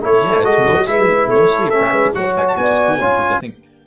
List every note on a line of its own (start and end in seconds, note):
0.00 0.43 A3
0.00 0.43 E4
0.00 0.85 A4
0.00 0.44 C#5
0.43 0.64 G#3
0.43 0.86 F#4
0.43 0.86 D#5
0.65 0.87 F#3
0.86 1.27 G#3
0.86 1.71 E4
0.86 1.32 B4
0.86 1.29 E5
1.27 1.90 A3
1.27 1.91 A4
1.27 1.69 C#5
1.69 2.14 C#4
1.69 2.12 E5
1.91 2.12 G#3
1.91 2.12 B4
2.14 2.56 F#3
2.14 2.99 F#4
2.14 2.57 C#5
2.14 2.35 F#5
2.36 2.46 G#5
2.48 2.56 A5
2.56 2.99 B3
2.56 2.97 D5
2.56 3.41 G#5
2.97 3.41 C#4
2.97 3.41 F4
2.97 3.40 C#5